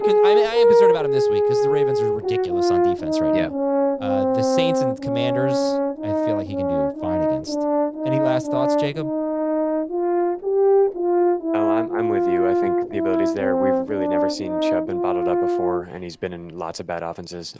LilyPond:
\new Staff \with { instrumentName = "horn" } { \time 4/4 \tempo 4 = 121 gis'4 ais'4 gis'2~ | gis'8 fis'8 f'4 dis'4 cis'4 | c'2 cis'2 | dis'4 cis'4 dis'4 d'4 |
dis'4 d'4 dis'2 | f'4 g'4 f'4 e'4 | f'2 e'4 c'4 | d'4 dis'4 f'2 | }